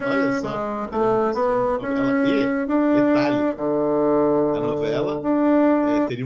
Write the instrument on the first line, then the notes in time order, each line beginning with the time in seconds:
bassoon
0.00 C#4
0.42 G#3
0.91 A3
1.34 B3
1.81 C#4
2.67 D4
3.56 D3
5.22 D4